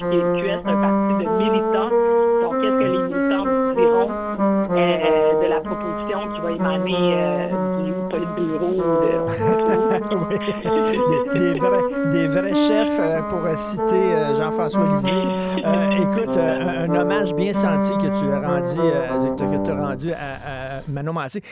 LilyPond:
\new Staff \with { instrumentName = "bassoon" } { \time 4/4 \tempo 4 = 96 f4 g4 a4 ais4 | c'4 cis'8 c'8 ais8 gis8 g8 f8 | dis4 gis4. fis8 f4 | fis4 gis4 e4 a4 |
gis4 a8 b8 cis'8 b8 cis'4 | d'4 gis4 a4. g8 | fis4 g4 c4 d4 | g4. f8 e8 c8 g,4 | }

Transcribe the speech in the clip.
Puis QS, c'est un parti de militants. Donc, qu'est-ce que les militants diront? Euh, de la proposition qui va émaner euh, du politburo de on oui, des, des, vrais, des vrais chefs, euh, pour citer euh, Jean-François Lisée. Euh, écoute, euh, un, un, hommage bien senti que tu as rendu, que tu as rendu à, à, Manon Massé.